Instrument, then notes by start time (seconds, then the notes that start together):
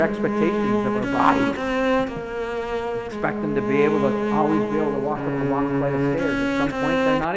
cello
0.00 G#3
1.03 C#4
1.56 C4
2.07 A#3
3.10 G#3
5.15 C#3
6.18 C#4
6.70 C4